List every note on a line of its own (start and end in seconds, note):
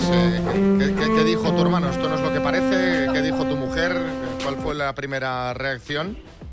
0.00 0.47 F3
0.51 0.98 G3
0.99 1.45 A3
1.45 1.89 F3
1.89 4.70 C4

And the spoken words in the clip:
¿Qué, qué- qué dijo tu hermano? ¿Esto no es lo que parece? ¿Qué dijo tu mujer? ¿Cuál fue la primera reacción?